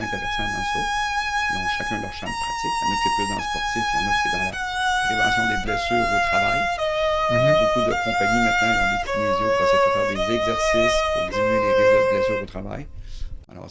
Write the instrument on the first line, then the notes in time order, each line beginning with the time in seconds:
violin
0.00 G#5
2.25 A#5
3.39 G#5
4.52 F#5
5.67 F5
6.78 D#5
7.90 F5
9.06 C#5
10.15 D#5
11.31 C5